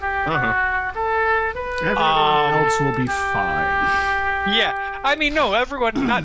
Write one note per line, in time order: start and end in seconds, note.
0.00 0.31 G4
0.31 0.92 F#4
0.94 1.54 A4
1.54 2.14 B4
2.14 3.06 A4
3.06 5.20 G4